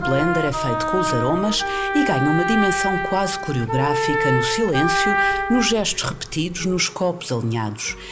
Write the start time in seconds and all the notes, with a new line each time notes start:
0.00 F4
0.51 D#4
1.58 G4
3.67 A4
4.72 G4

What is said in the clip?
blender é feito com os aromas e ganha uma dimensão quase coreográfica no silêncio, nos gestos repetidos, nos copos alinhados